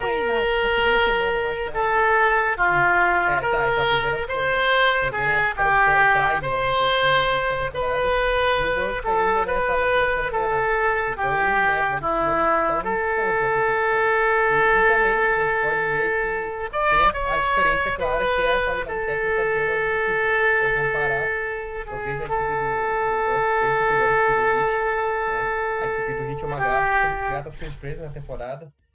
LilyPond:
\new Staff \with { instrumentName = "oboe" } { \time 4/4 \tempo 4 = 70 ais'2 a'4 f'4 | ais'4 c''4 gis'8 g'4 c''8~ | c''4 b'4. a'8 b'4 | a'4 g'4 e'4 a'4~ |
a'2.~ a'8 d''8 | cis''4 b'4 a'2~ | a'4. gis'8 a'2~ | a'2. g'4 | }